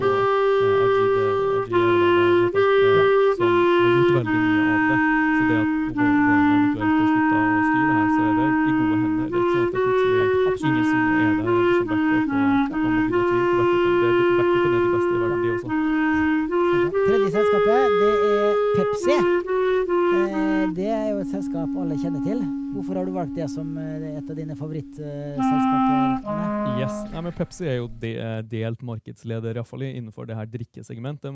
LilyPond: \new Staff \with { instrumentName = "clarinet" } { \time 4/4 \tempo 4 = 71 g'2 f'4 g'4 | f'4 dis'2 d'4 | dis'2. f'8 fis'8~ | fis'8 dis'4 f'8 dis'8 cis'8 dis'8 f'8~ |
f'2~ f'8 dis'4 f'8 | g'8 gis'2 f'8 fis'8 f'8 | dis'8 cis'2.~ cis'8~ | cis'2 c'4 gis4 | }